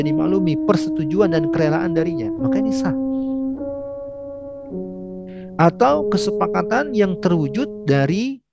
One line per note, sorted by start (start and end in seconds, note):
0.00 1.18 D#4
1.19 2.37 E4
2.37 3.55 C4
3.56 4.71 C#4
4.71 5.88 F#3
5.90 8.22 G#3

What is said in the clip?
dimaklumi persetujuan dan kerelaan darinya. Maka ini sah. Atau kesepakatan yang terwujud dari